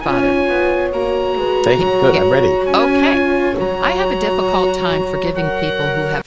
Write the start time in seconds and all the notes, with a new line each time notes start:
0.00 C#4 F4 G#5
0.09 C#5
0.48 B3
0.92 A#3 F#4 A#5
1.36 G#3 B4
1.78 F#3 C#5
2.66 C#4 G#5
3.12 F4
3.55 F#3 F#4 A#5
5.35 A#4 F#5